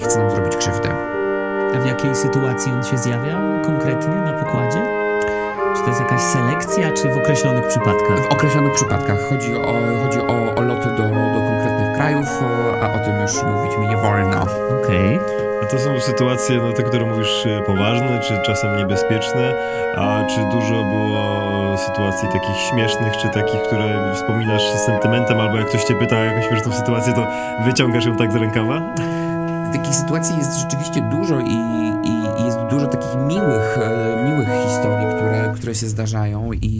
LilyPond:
<<
  \new Staff \with { instrumentName = "trumpet" } { \time 4/4 \tempo 4 = 54 ais'1 | c''4 d''4 dis''4 c''4 | f''4. fis''8 gis''4 fis''4 | f''4 dis''2. |
f''4 fis''4 gis''2 | a''8 gis''8 fis''4 gis''8 fis''8 e''4 | fis''4 gis''2.~ | gis''2 fis''2 | }
  \new Staff \with { instrumentName = "horn" } { \time 4/4 f'4 g'2. | gis'2 ais'4 gis'4~ | gis'2. ais'4 | gis'8 ais'8 c''2. |
cis''2 c''4 cis''4~ | cis''2 c''4 gis'8 e'8 | b'1~ | b'4 cis''2 b'8 a'8 | }
  \new Staff \with { instrumentName = "trombone" } { \time 4/4 d'2. dis'4~ | dis'4 f'4 dis'2 | cis'2 dis'4 cis'8 dis'8 | f'8 fis'8 gis'2.~ |
gis'4 ais'4 dis'4 e'4~ | e'4 dis'8 cis'8 dis'4 e'8 a'8 | dis'4 e'2.~ | e'2. dis'4 | }
  \new Staff \with { instrumentName = "tuba" } { \time 4/4 ais4 g2 dis4 | gis4 g8 f8 g4 gis4 | cis4 cis'4 c'4 ais4 | cis'4 gis2. |
cis'4 ais4 c'4 cis'4 | fis8 gis8 a4 gis4 cis'4 | b4 e'4 e2 | e'8 dis'8 cis'8 b8 a4 b4 | }
>>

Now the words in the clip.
chce nam zrobić krzywdy. A w jakiej sytuacji on się zjawia konkretnie na pokładzie? Czy to jest jakaś selekcja, czy w określonych przypadkach? W określonych przypadkach chodzi o, chodzi o, o loty do, do konkretnych krajów, a o tym już mówić mi nie wolno. Okej. A to są sytuacje, no te, które mówisz, y, poważne, czy czasem niebezpieczne, a czy dużo było sytuacji takich śmiesznych, czy takich, które wspominasz z sentymentem, albo jak ktoś cię pyta o jakąś śmieszną sytuację, to wyciągasz ją tak z rękawa? Takich sytuacji jest rzeczywiście dużo i, i, dużo takich miłych, e, miłych historii, które, które się zdarzają i